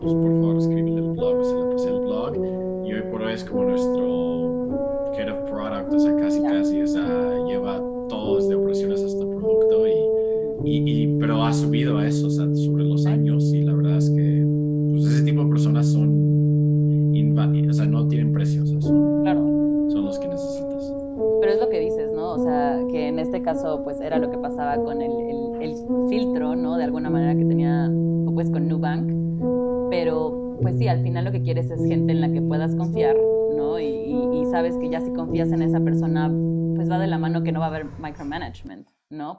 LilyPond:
\new Staff \with { instrumentName = "tuba" } { \time 4/4 \tempo 4 = 51 e4 b4 fis4 b4 | cis'4 d'4 b4 g4 | a4 d2.~ | d1 |
d'4 cis'4 a4 b4 | cis'8 b8 ais4 b4 e4~ | e4 b4 b,4 e4 | a4 b4 e2 | }